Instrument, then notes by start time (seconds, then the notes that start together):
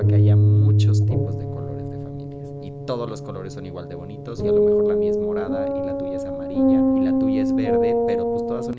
tuba
0.00 G#2
1.11 C#3
4.38 G#3
5.47 C#4
6.54 C4
7.64 A#3